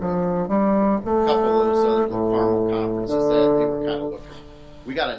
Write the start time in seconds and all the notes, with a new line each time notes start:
0.00 F3
0.47 G3
1.04 A3
2.08 A2
3.07 D3